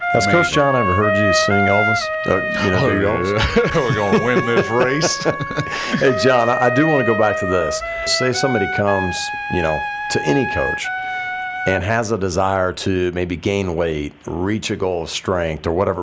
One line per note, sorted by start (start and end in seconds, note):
0.00 0.50 F5
0.52 1.01 C#5
1.01 1.50 D#5
1.50 2.00 F5
2.01 3.01 D#5
3.03 6.04 C#5
6.04 7.80 D#5
7.80 8.30 E5
8.33 8.83 F#5
8.85 10.83 G#5
10.83 11.84 F#5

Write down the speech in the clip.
Has Coach amazing. John ever heard you sing Elvis? Uh, you know, do yours? We're going to win this race. hey, John, I, I do want to go back to this. Say somebody comes, you know, to any coach and has a desire to maybe gain weight, reach a goal of strength, or whatever